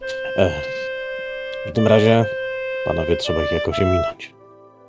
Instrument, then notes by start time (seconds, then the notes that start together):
clarinet
0.01 C5
1.75 D5
2.19 C5
3.24 D5
3.70 E5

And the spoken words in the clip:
E, w tym razie, panowie, trzeba ich jakoś ominąć.